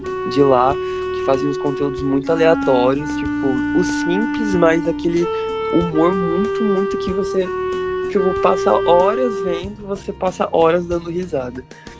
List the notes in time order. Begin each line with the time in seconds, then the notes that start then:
0.00 F#4
2.22 C#4
2.95 D4
5.18 A4
5.92 G4
7.41 F#4
8.13 G4